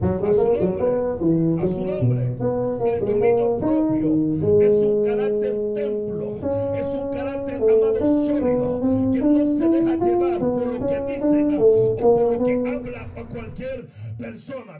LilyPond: \new Staff \with { instrumentName = "tuba" } { \time 4/4 \tempo 4 = 150 fis8 gis8 ais8 fis8 b4 e4 | fis4 b,4 b4 ais8 gis8 | ais4 dis'4 dis4 gis4~ | gis1 |
cis'2. a4 | d'4 b4 c'4 d'4 | e'4 f'4 b4 cis'4 | d'4 a4 ais4 b4 | }